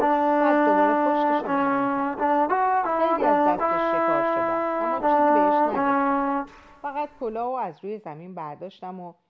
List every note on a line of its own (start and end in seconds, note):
0.00 1.43 D4
1.46 2.18 C#4
2.18 2.49 D4
2.49 2.84 F#4
2.84 3.20 E4
3.21 3.56 D4
3.59 5.01 E4
5.01 5.72 D4
5.75 6.46 C#4